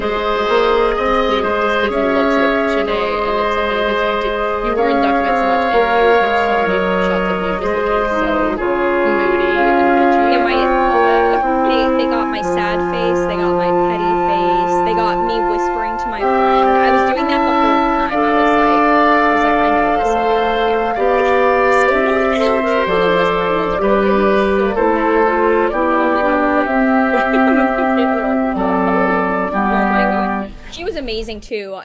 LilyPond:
<<
  \new Staff \with { instrumentName = "flute" } { \time 4/4 \tempo 4 = 63 dis''2 e''4 dis''4~ | dis''4 f''2 dis''4~ | dis''4 cis''4 f''4 g''4~ | g''8 gis''4. a''2~ |
a''4 g''4 a''4 f''4~ | f''2. e''4 | d''2 c''4 d''4 | e''2 d''2 | }
  \new Staff \with { instrumentName = "oboe" } { \time 4/4 c''4 dis''8 c''8 cis''4 c''4~ | c''4 cis''2. | c''4 gis'2 cis''4 | c''1~ |
c''4 e''8 d''8 e''4 d''4~ | d''4 c''4 d''4. c''8~ | c''4 b'4 a'4 g'4~ | g'2 a'4 g'4 | }
  \new Staff \with { instrumentName = "clarinet" } { \time 4/4 gis'1~ | gis'2 ais'2 | gis'8 dis'8 f'2. | e'4 f'2.~ |
f'4 g'4 e'4 a'4~ | a'2 g'4. a'16 ais'16 | a'4 g'4 e'8 f'8 e'8 d'8 | c'2. b4 | }
  \new Staff \with { instrumentName = "bassoon" } { \time 4/4 gis8 ais8 c'8 gis8 cis'4 gis4~ | gis4 cis'8 c'8 ais8 gis8 fis4 | gis4 cis4 cis'4 c'8 ais8 | c'4 f2. |
f'4 c'4 cis'4 d'4~ | d'4 a4 b4 c'4 | f4 g4 a4 b4 | c'2 fis4 g4 | }
>>